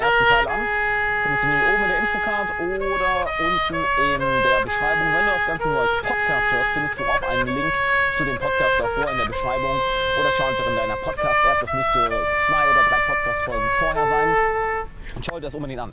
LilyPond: \new Staff \with { instrumentName = "oboe" } { \time 4/4 \tempo 4 = 129 ais'4 gis'2.~ | gis'2 cis''4 dis''4 | cis''4 c''4 gis'2 | ais'4 gis'2 cis''8 c''8 |
cis''2 c''4 ais'8 dis''8 | c''1 | d''4 e''4 d''2~ | d''4 cis''4 a'2 | }